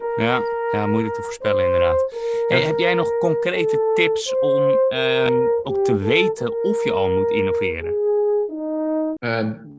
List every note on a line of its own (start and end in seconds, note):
0.00 1.40 A#4
1.41 2.11 C5
2.12 3.52 A#4
3.52 4.23 A4
4.26 4.93 C5
4.93 5.64 A#4
5.65 6.00 G4
6.01 6.37 A4
6.37 7.78 A#4
7.79 8.49 G#4
8.49 9.17 D#4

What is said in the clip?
Ja, ja, moeilijk te voorspellen inderdaad. Hey, Heb jij nog concrete tips om um, ook te weten of je al moet innoveren? Uh,